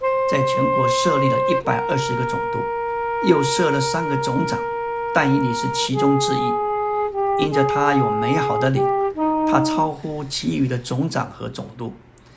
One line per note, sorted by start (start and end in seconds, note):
0.00 1.62 C5
1.64 5.90 A#4
5.91 7.10 G#4
7.10 7.48 G4
7.48 8.69 G#4
8.71 9.12 G4
9.13 9.94 D#4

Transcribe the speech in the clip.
在全国设立了一百二十个总督，又设了三个总长，但以理是其中之一。因着他有美好的灵，他超乎其余的总长和总督，